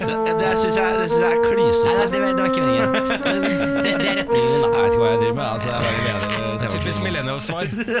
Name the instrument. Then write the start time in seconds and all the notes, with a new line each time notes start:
bassoon
0.00 A3
1.08 A#3
2.09 C4
3.19 C#4
4.27 A#3
5.35 G#3